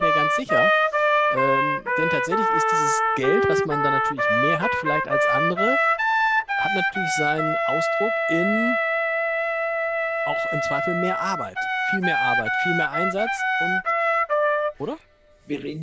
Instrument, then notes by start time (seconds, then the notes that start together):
trumpet
0.00 D5
0.48 D#5
0.92 D5
1.36 C5
1.86 B4
2.30 A4
3.22 G4
3.70 A4
4.17 D5
4.61 B4
4.84 C5
5.09 D5
5.56 E5
5.97 A5
6.47 G5
6.94 F#5
7.37 E5
11.55 F#5
12.02 G5
12.44 F#5
12.92 E5
13.17 F#5
13.26 G5
13.37 F#5
13.84 E5
14.29 D5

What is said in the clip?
mehr ganz sicher. Ähm, denn tatsächlich ist dieses Geld, was man da natürlich mehr hat, vielleicht als andere, hat natürlich seinen Ausdruck in auch im Zweifel mehr Arbeit, viel mehr Arbeit, viel mehr Einsatz und, oder? Wir reden